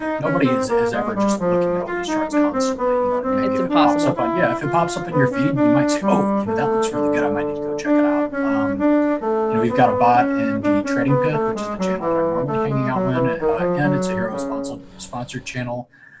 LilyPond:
\new Staff \with { instrumentName = "bassoon" } { \time 4/4 \tempo 4 = 130 dis'8 cis'8 c'8 ais8 gis8 g8 f4 | f'8 dis'8 d'8 c'8 b4 c'4 | d'4 e'4 f'4 b8 cis'8 | d'4 g4 a4 d4~ |
d4 d'4 cis'4 d'4 | a4 b4 cis'4 d'8 cis'8 | b8 a8 gis8 fis8 e4 a8 gis8 | fis8 e8 dis8 f8 fis4 cis4 | }